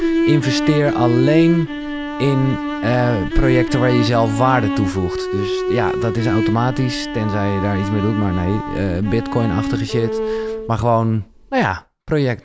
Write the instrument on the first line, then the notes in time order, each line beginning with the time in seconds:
viola
0.00 E4
0.41 D4
0.84 E4
1.67 D4
3.31 E4
3.68 D4
4.11 C#4
4.93 F#4
6.17 E4
6.55 D4
9.04 C#4
9.88 A3